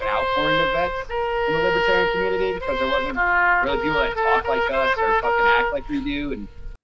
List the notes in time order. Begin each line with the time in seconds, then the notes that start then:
0.00 C5
1.09 A#4
2.61 C5
3.15 F4
3.67 A#4
4.15 A4
4.44 A#4
4.72 C5
4.96 A4
5.22 A#4